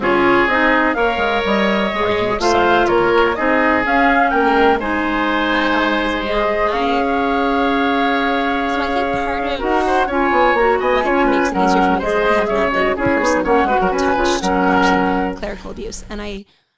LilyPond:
<<
  \new Staff \with { instrumentName = "flute" } { \time 4/4 \tempo 4 = 125 cis''4 dis''4 f''4 dis''4~ | dis''4 f''4 cis''4 dis''4 | f''4 g''4 gis''2~ | gis''4 dis''4 f''2~ |
f''1 | fis''4 gis''4 ais''8 gis''4. | fis''4 dis''4 e''8 dis''8 cis''4 | fis''4 gis''4 fis''2 | }
  \new Staff \with { instrumentName = "oboe" } { \time 4/4 gis'2 cis''2~ | cis''4 c''4 ais'4 gis'4~ | gis'4 ais'4 c''2~ | c''2 cis''2~ |
cis''1 | ais'8 c''8 cis''4. dis''8 cis''8 b'8 | ais'4 c''4 cis''4 gis'4 | cis''8 b'16 ais'16 b'4 ais'2 | }
  \new Staff \with { instrumentName = "clarinet" } { \time 4/4 f'4 dis'4 ais'2 | gis'4 f'2 dis'4 | cis'2 dis'2~ | dis'4 gis'2.~ |
gis'1 | fis'4 f'4 fis'4 f'4 | cis'4 gis'4. fis'8 e'8 dis'8 | cis'8 fis'4 f'8 cis'2 | }
  \new Staff \with { instrumentName = "bassoon" } { \time 4/4 cis'4 c'4 ais8 gis8 g4 | gis4 a4 ais4 c'4 | cis'4 ais4 gis2~ | gis2 cis'2~ |
cis'1 | dis'4 cis'8 b8 ais8 b8 cis'4 | fis4 gis4 cis4 cis'8 b8 | ais8 gis16 fis16 cis'8 cis8 fis2 | }
>>